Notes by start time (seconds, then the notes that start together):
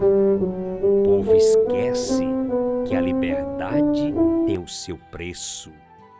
0.00 G3
0.39 F#3
0.80 G3
1.26 A3
1.65 B3
2.08 C4
2.48 B3
2.90 C4
3.28 C#4
3.71 D4
4.15 E4